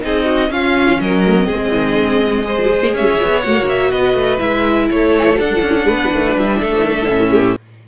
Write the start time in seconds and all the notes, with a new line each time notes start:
0.00 C4 D#4 G#4 D#5
0.24 F#4
0.49 C#4 F4 F5
1.00 F#3 A#4 D#5
1.46 G#3 C4 G#4
2.44 G#4 C5
2.93 C#4 C#5 E5
3.21 B3
3.41 A#3 F#4 F#5
3.68 E5
3.90 B3 B4 D#5
4.14 A3
4.38 G#3 E4 E5
4.90 A3 A4 C#5
5.38 D4 F#5
5.62 C#4
5.85 B3 B4
6.13 A3
6.37 G3 E5
6.60 A3 A4
7.08 A2 C#4
7.32 G4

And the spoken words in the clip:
Et du coup, euh, le fait que j'écrive avec mes photos, que j'ai lu l'écriture avec la photo,